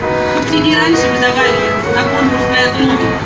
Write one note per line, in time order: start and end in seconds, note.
0.00 0.46 B3
0.00 0.46 D#4
0.00 0.47 F#4
0.00 0.67 B4
0.46 0.91 E3
0.46 0.91 E4
0.46 0.71 G#4
0.70 0.94 A#4
0.70 0.91 C#5
0.91 1.38 B3
0.91 1.37 F#4
0.91 1.80 B4
0.91 1.36 D#5
1.37 1.61 A#3
1.37 1.83 G#4
1.37 1.83 E5
1.61 1.84 G#3
1.80 2.27 A#3
1.80 3.19 F#4
1.80 2.26 C#5
1.80 2.06 F#5
2.06 2.29 E5
2.27 2.72 B3
2.27 2.74 B4
2.27 2.75 D#5
2.72 3.18 C4
2.72 3.19 A4
2.72 2.97 C#5
2.97 3.19 D#5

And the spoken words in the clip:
Субсидии раньше выдавали на конкурсной основе